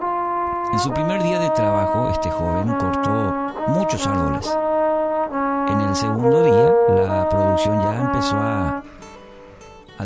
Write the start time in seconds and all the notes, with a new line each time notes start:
0.00 F4
0.90 D#4
2.66 C#4
3.58 D#4
3.98 C#4
4.45 D#4
5.29 C#4
6.20 A#3
7.07 D#4
7.95 C#4